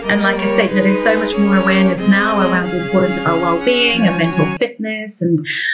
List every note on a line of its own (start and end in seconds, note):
0.00 0.67 G3
0.00 0.65 A#3
0.00 0.68 A#4
0.00 0.36 D#5
0.36 0.68 C#5
0.67 1.32 G#3
0.67 1.32 D#4
0.67 1.65 G#4
0.67 1.32 B4
1.32 1.97 A#3
1.32 1.96 C#4
1.32 1.97 C#5
1.65 1.97 G4
1.96 2.61 G#3
1.96 2.61 C4
1.96 3.92 G#4
1.96 2.62 D#5
2.61 3.91 C#4
2.61 4.57 C#4
2.61 3.60 F5
3.60 3.93 F#5
3.92 4.25 F3
3.92 4.57 C#5
3.92 4.57 G#5
4.27 4.57 F#3